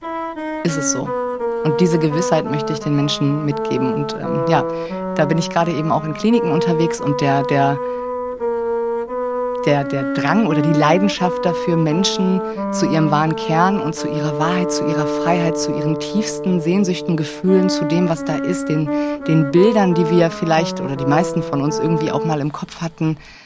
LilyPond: \new Staff \with { instrumentName = "bassoon" } { \time 4/4 \tempo 4 = 86 e'8 dis'8 cis'8 b8 ais4 b8 a8 | gis4 a4 e4 fis4 | gis4 ais4 b2 | ais4 b4 cis'4 d'4 |
b4 a4 g4 a4 | d1~ | d4 d'4 cis'4 d'8 cis'8 | b8 a8 gis8 fis8 e4 a4 | }